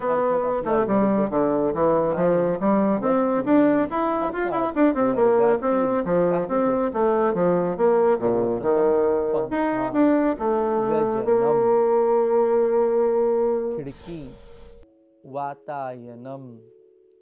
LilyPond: \new Staff \with { instrumentName = "bassoon" } { \time 4/4 \tempo 4 = 139 b4. a8 g4 d4 | e4 f4 g4 c'4 | d'4 e'4 f'8 e'8 d'8 c'8 | ais4 c'4 f4 c'4 |
a4 f4 ais4 ais,4 | dis2 dis'4 d'4 | a2 ais2~ | ais1 | }